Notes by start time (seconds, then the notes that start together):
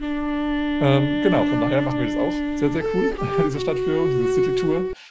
0.00 D4
2.79 A4
3.17 G4
3.55 F#4